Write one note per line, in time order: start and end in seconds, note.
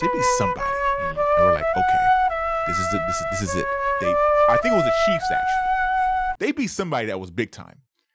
0.00 0.56 B4
0.57 1.15 C#5
1.15 1.58 D5
1.60 1.73 E5
1.73 2.29 F#5
2.29 3.44 E5
3.46 4.03 C#5
4.03 4.61 D5
4.61 5.19 E5
5.19 6.35 F#5